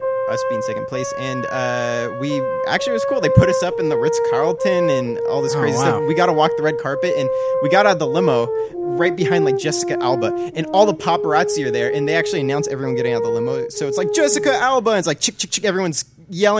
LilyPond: \new Staff \with { instrumentName = "horn" } { \time 4/4 \tempo 4 = 131 c''2 cis''2~ | cis''4 c''4 cis''4 c''4 | ais'2 c''4 ais'4~ | ais'2. c''4~ |
c''4. ais'4 a'8 f'4 | g'4 f'2 dis'4 | gis'1 | ais'2 gis'2 | }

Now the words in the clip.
us being second place. And uh, we actually it was cool. They put us up in the Ritz Carlton and all this Oh, crazy wow. stuff. We got to walk the red carpet, and we got out of the limo. Right behind like Jessica Alba, and all the paparazzi are there, and they actually announce everyone getting out of the limo. So it's like Jessica Alba, and it's like chick chick chick. Everyone's yelling.